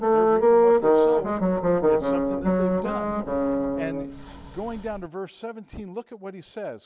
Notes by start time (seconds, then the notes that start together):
0.00 A3
0.40 A#3
0.81 D#3
1.23 G#3
1.40 F#3
1.61 F3
1.81 D#3
1.99 C#3
2.44 F#3
2.82 G#3
3.25 C#3